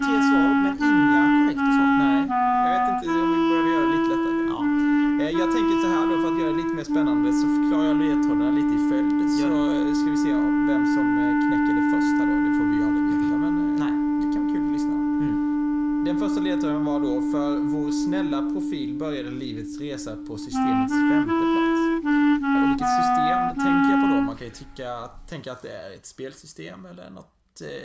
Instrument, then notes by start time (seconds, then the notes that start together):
clarinet
0.00 C#4
0.78 D4
1.54 C#4
2.26 B3
3.04 E4
4.56 D4
5.31 E4
6.86 D4
20.51 C4
20.88 D4
21.25 E4
22.01 D4
22.39 C#4
22.78 B3
23.54 C#4